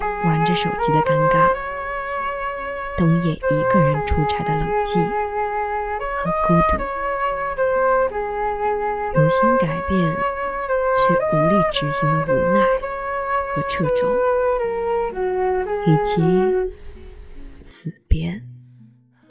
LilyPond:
\new Staff \with { instrumentName = "flute" } { \time 4/4 \tempo 4 = 115 gis'4. ais'8 c''4 cis''4~ | cis''2~ cis''8 c''4 gis'8~ | gis'2.~ gis'8 cis''8 | dis''4 cis''4. c''4 gis'8~ |
gis'4. c''4 cis''4.~ | cis''8 c''4 dis''4 cis''4 c''8~ | c''8 cis''2 b'4. | ais'4 fis'4 gis'4 fis'4 | }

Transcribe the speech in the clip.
玩着手机的尴尬。冬夜一个人出差的冷寂和孤独，有心改变却无力执行的无奈和掣肘，以及死别，